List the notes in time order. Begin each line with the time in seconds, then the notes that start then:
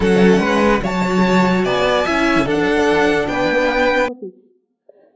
0.00 F#3 C#4 A4 F#5
0.39 G#3 B4
0.83 F#3 F#4 C#5 A5
1.64 B3 D5 G#5
2.05 C#4 E4 E5
2.45 D4 A4 F#5
3.27 B3 B4 G5